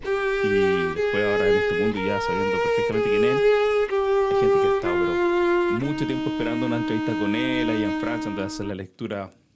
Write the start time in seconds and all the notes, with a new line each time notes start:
0.04 G4
0.96 G#4
1.95 A#4
2.92 G#4
3.89 G4
4.83 F4
5.82 D#4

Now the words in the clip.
Y después ahora en este mundo ya sabiendo perfectamente quién es él, hay gente que ha estado, pero mucho tiempo esperando una entrevista con él ahí en Francia, donde hace la lectura